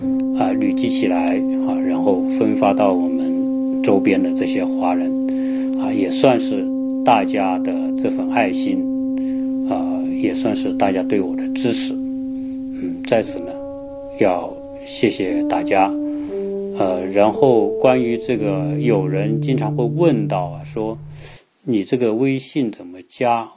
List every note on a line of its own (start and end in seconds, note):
0.00 13.22 C4
13.24 15.25 C#4
15.25 16.27 D4
16.27 17.28 G3
17.32 18.33 A3
18.33 20.37 D3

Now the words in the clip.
啊累积起来啊，然后分发到我们周边的这些华人，啊，也算是大家的这份爱心，啊，也算是大家对我的支持，嗯，在此呢，要谢谢大家。呃，然后关于这个，有人经常会问到啊，说你这个微信怎么加？